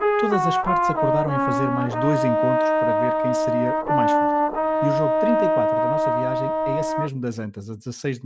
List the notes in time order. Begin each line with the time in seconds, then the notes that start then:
0.00 G#4
0.31 F#4
0.65 F4
0.95 D#4
1.26 C#4
1.91 D#4
3.87 D4
4.54 D#4